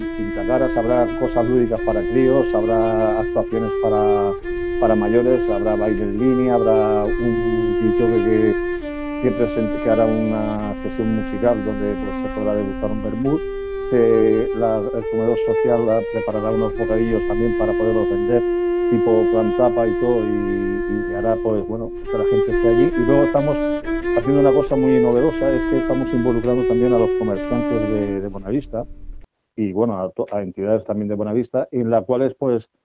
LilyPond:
\new Staff \with { instrumentName = "viola" } { \time 4/4 \tempo 4 = 68 e'2 f'2 | g'4 f'2 g'4 | f'2 d'2 | c'2. g'4~ |
g'4 a'4 ais'8 g'8 f'4~ | f'1~ | f'4 g'8 f'8 e'8 d'8 e'16 f'16 g'8 | a'8 e'4. fis'4 d'4 | }